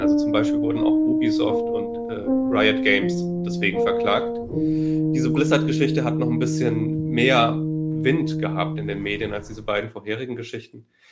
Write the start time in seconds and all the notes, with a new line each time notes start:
0.00 D4
0.74 D#4
1.47 A#3
2.25 C4
2.99 F3
3.73 A#3
4.52 D#3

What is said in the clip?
Also zum Beispiel wurden auch Ubisoft und äh, Riot Games deswegen verklagt. Diese Blizzard-Geschichte hat noch ein bisschen mehr Wind gehabt in den Medien als diese beiden vorherigen Geschichten.